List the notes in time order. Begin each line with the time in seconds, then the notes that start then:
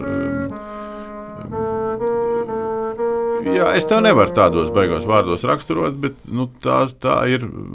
0.00 C#4
0.49 G#3
1.50 A3
1.98 A#3
2.45 A3
2.96 A#3
3.42 D#3
3.94 F3
4.42 A#2